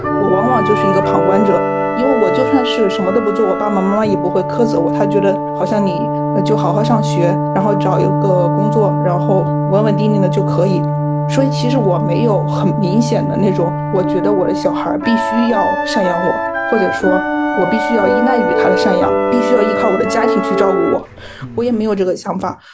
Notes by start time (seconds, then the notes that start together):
0.00 D3 D4 F#4 D5
1.00 G3 B4 E5
2.00 A3 A4
3.00 C#4
4.02 D3 D4 F#5
14.00 D4
14.98 C#4 E4 A5
15.53 D4
16.02 E4
16.53 G5
17.01 D4 F#5
17.50 C#4
18.02 B3 B4
18.50 A3
19.00 G3 E5
20.01 A3 C#4 A4
20.51 G4